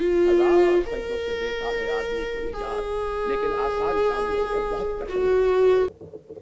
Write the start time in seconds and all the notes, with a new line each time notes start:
0.00 F4
0.85 A#4
2.53 G#4
5.09 F#4